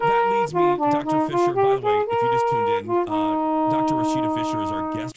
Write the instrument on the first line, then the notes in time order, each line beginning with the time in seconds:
saxophone
0.00 A#4
0.51 F4
0.77 D4
1.03 D#4
1.29 F4
1.52 G4
1.81 G#4
2.06 A#4
2.83 F4
3.06 D#4